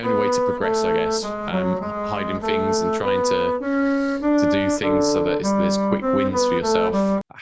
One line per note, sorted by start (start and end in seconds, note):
0.02 0.60 B3
0.60 1.20 A3
1.22 1.51 G#3
1.51 1.80 F#3
1.80 2.40 G#3
2.41 3.01 A3
3.01 3.60 B3
3.60 4.20 C#4
4.21 4.80 D4
4.80 5.40 D3
5.41 6.00 G3
6.00 6.30 C4
6.31 6.61 B3
6.61 6.91 A3
6.91 7.21 G3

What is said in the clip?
only way to progress, I guess. Um, hiding things and trying to to do things so that there's quick wins for yourself.